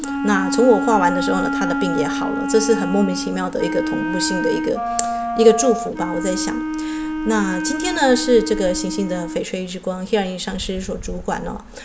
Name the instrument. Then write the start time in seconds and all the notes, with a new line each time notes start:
clarinet
0.00 C#4
3.56 D#4
4.72 A#3
5.92 D#4